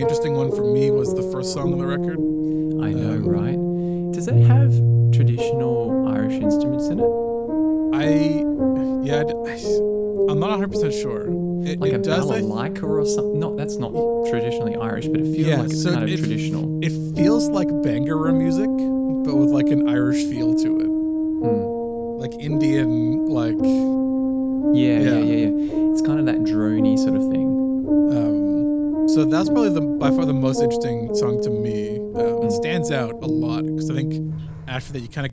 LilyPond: \new Staff \with { instrumentName = "tuba" } { \time 4/4 \tempo 4 = 56 ais8 gis8 fis8 f8 dis4 f4 | ais,4 ais8 c'8 d'8 ais8 dis'8 d'8 | c'8 ais8 gis8 g8 gis8 f8 g4 | gis4 ais4 dis2 |
d'4 c'4 d'4 dis'4 | ais4 dis'4 c'4 d'4 | dis'4 c'4 d'4 dis'8 d'8 | c'8 ais8 gis4 ais4 dis4 | }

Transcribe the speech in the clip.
interesting one for me was the first song on the record I know, Um, right? Does it have traditional Irish instruments in it? I yeah, I, I'm not 100 percent sure. It, Like it a does. I th- or something? Not that's not traditionally Irish, but it feels Yeah, like it's so kind of traditional. it feels like Bhangra music, but with like an Irish feel to it, Hmm. like Indian, like Yeah, yeah, Yeah. yeah, yeah. It's kind of that drony sort of thing. um. So that's Yeah. probably the by far the most interesting song to me. Um, it Mm. stands out a lot because I think after that you kind of